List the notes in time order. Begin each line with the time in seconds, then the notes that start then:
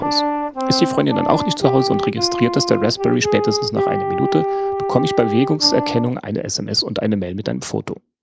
0.00 D4
0.53 C4
1.07 D4
1.59 G4
2.11 F4
2.94 G4
3.19 G#4
3.71 G4
5.57 D4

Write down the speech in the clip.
Haus. Ist die Freundin dann auch nicht zu Hause und registriert das der Raspberry spätestens nach einer Minute, bekomme ich bei Bewegungserkennung eine SMS und eine Mail mit einem Foto.